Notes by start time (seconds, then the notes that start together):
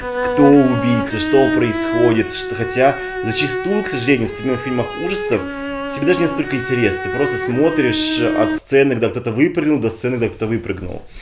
0.00 B3
0.54 C#4
1.09 D#4
1.61 E4
2.12 F#4
4.26 G#4
5.35 C#4
6.42 F#4
7.51 D#4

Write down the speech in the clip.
кто убийца, что происходит. Что... Хотя зачастую, к сожалению, в современных фильмах ужасов тебе даже не настолько интересно. Ты просто смотришь от сцены, когда кто-то выпрыгнул, до сцены, когда кто-то выпрыгнул.